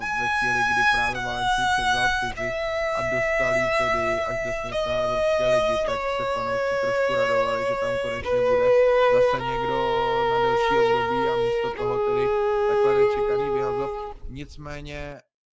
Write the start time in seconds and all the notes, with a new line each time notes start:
0.00 G#5
1.14 F#5
2.36 E5
4.71 D#5
5.87 C#5
8.24 B4
9.39 A#4
11.76 G#4